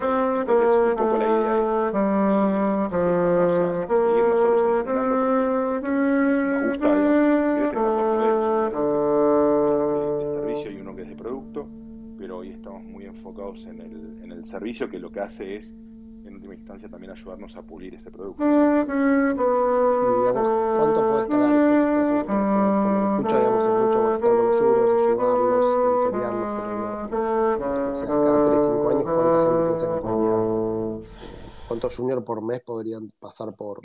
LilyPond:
\new Staff \with { instrumentName = "bassoon" } { \time 4/4 \tempo 4 = 62 c'8 ais8 a4 g4 f4 | ais4 c'4 cis'4 d'4 | a4 d2 a4~ | a1~ |
a2. d'8 cis'8 | b4 a4 d'4 g4 | a4 ais4 b4 gis4 | a8 cis8 d4 e4 a,4 | }